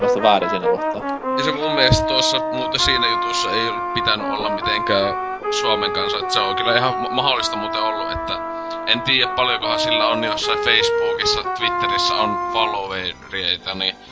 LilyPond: \new Staff \with { instrumentName = "trombone" } { \time 4/4 \tempo 4 = 150 b8 dis'8 e'8 ais8 dis'8 cis'8 c'4 | dis'2. f'4~ | f'2~ f'8 cis'8 dis'8 f'8~ | f'8 fis'4 gis'2 fis'8~ |
fis'2~ fis'8 e'4.~ | e'2. fis'4 | dis'2 gis'4 ais'4 | gis'8 fis'8 f'2. | }